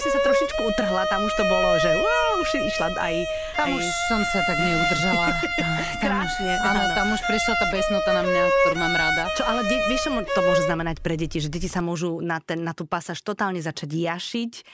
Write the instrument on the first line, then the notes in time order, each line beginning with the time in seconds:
violin
0.00 C#5
0.50 D#5
3.53 F5
6.21 F#5
7.22 F5
7.75 D#5
8.24 C#5
8.75 F#5
9.24 D#5
10.27 C#5